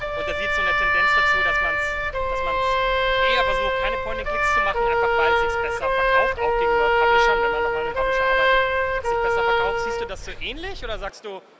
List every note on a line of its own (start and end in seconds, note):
0.00 2.12 D5
2.13 4.25 C5
4.25 4.74 D5
4.74 5.80 A#4
5.80 6.34 C5
6.37 7.95 A#4
7.95 9.01 C5
9.03 10.10 A#4